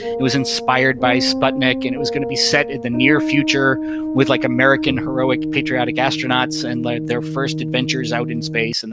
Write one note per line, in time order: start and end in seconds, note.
0.00 0.97 A#3
0.99 1.95 C4
1.95 2.92 A#3
2.93 4.87 D#4
4.87 8.73 D#3